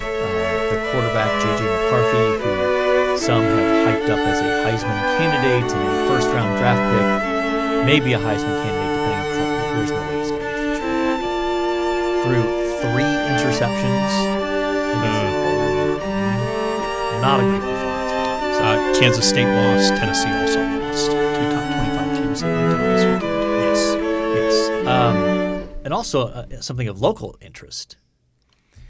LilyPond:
<<
  \new Staff \with { instrumentName = "violin" } { \time 4/4 \tempo 4 = 75 e''2. d''4 | e''4 fis''4 g''4 fis''4 | e''2 fis''2~ | fis''4 a''2. |
g''4 ais''4 a''2 | ais''2 a''2 | g''2 fis''2 | e''4 d''4 cis''4 d''4 | }
  \new Staff \with { instrumentName = "violin" } { \time 4/4 cis''4 d''4 cis''4 b'4 | a'2 b'4 fis'4 | b'4 a'2.~ | a'2 d''2~ |
d''1~ | d''2 dis''4 d''8 c''8 | b'4 a'2. | gis'8 a'8 b'4 a'2 | }
  \new Staff \with { instrumentName = "viola" } { \time 4/4 a'4 b'4 a'4 fis'4 | e'4 d'2.~ | d'4 cis'4 d'2~ | d'4. e'8 f'2 |
d'4 g'2 fis'4 | g'2. fis'4 | d'4 cis'4 d'4 cis'4 | b4 e'2 d'4 | }
  \new Staff \with { instrumentName = "cello" } { \time 4/4 a4. gis8 a4 b4 | cis'4 d'4 b4 a4 | g4 a4 d2~ | d4 d'8 c'8 ais2~ |
ais8 a8 g4 d'4 d4 | g8 a8 ais8 g8 c'4 d'4 | g4 a4 d2 | e8 fis8 gis4 a4 fis4 | }
>>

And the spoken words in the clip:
uh, their quarterback, J.J. McCarthy, who some have hyped up as a Heisman candidate and a first round draft pick, maybe a Heisman candidate, depending on perform- There's no way he's going to be a first round draft pick. Threw three interceptions against Bowling Green. Not a great performance for him. So, Uh, Kansas State lost. Tennessee also lost. Two top 25 teams that went down this weekend. Yes, yes, um, and also uh, something of local interest.